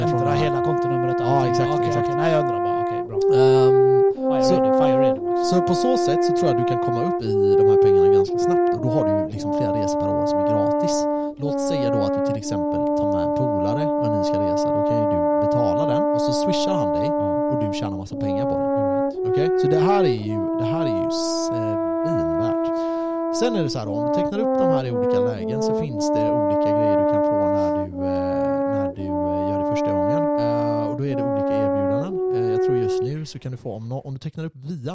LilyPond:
\new Staff \with { instrumentName = "horn" } { \time 4/4 \tempo 4 = 58 f'2. g'4 | c'4 f'2 g'4 | f'8 dis'8 d'2 cis'4 | d'1~ |
d'4. cis'4 fis'4 e'8~ | e'2. d'8 c'8 | b8 a8 d'2 cis'4 | d'2 cis'4 fis'4 | }